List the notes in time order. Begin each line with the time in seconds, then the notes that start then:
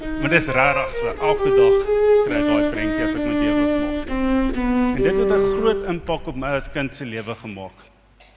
0.00 D#4
0.47 C5
0.92 A#4
1.17 G#4
1.38 G4
1.84 G#4
2.28 D4
2.74 D#4
3.15 D4
4.08 C4
4.54 B3
4.98 G3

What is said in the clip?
maar dit is rarig so. Elke dag kry ek daai prentjie as ek my deur oopmaak. En dit het 'n groot impak op my as kind se lewe gemaak.